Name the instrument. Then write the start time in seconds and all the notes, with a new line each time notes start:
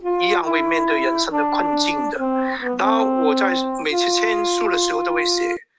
saxophone
0.00 F4
0.41 E4
1.28 D4
2.15 C4
2.59 B3
2.79 C4
3.87 F4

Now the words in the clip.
一样会面对人生的困境的。然后我在每次签书的时候都会写：